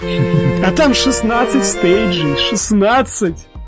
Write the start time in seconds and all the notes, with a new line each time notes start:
0.00 F3 F4 A4 C5
0.83 A#3 A#4 D5
1.30 A3 G4 D#5
1.50 G3
1.70 A3 F4 C5 F5
2.15 A#3 A#4 C#5